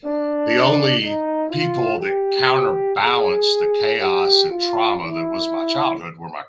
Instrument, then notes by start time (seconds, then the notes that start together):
horn
0.03 D4
1.02 D#4
1.50 F4
1.99 G4
3.02 G#4
4.00 G4
4.50 F4
5.00 E4